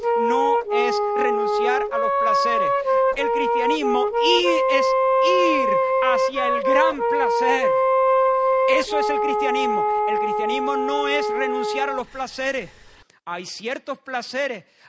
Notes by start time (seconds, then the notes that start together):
0.00 A#4
0.65 G#4
1.88 C#5
2.83 C5
3.17 A#4
3.78 G#4
4.10 A#4
4.42 C5
6.32 C#5
6.61 C5
6.97 A#4
7.59 C5
8.87 G#4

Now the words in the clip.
no es renunciar a los placeres. El cristianismo es ir hacia el gran placer. Eso es el cristianismo. El cristianismo no es renunciar a los placeres. Hay ciertos placeres